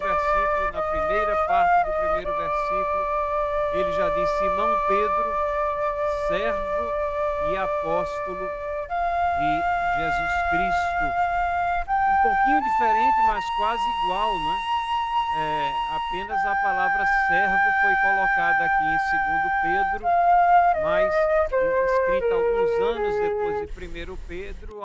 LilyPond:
\new Staff \with { instrumentName = "flute" } { \time 4/4 \tempo 4 = 81 d''4 dis''4 f''8 dis''8 d''4~ | d''1~ | d''1 | f''1 |
g''4 a''4 ais''2~ | ais''2 g''2~ | g''2. f''4 | dis''4 c''4 ais'4 gis'4 | }